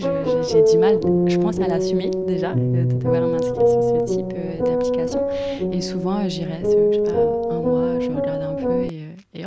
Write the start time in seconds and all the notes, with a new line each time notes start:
0.02 C#4
0.25 B3
0.49 A3
1.03 F3
1.56 F#3
2.53 B2
3.05 B3
3.56 A#3
4.07 F#3
4.59 B3
5.11 C#4
5.58 F#3
6.62 G#3
7.13 A#3
7.63 B3
8.14 C#4
8.62 B3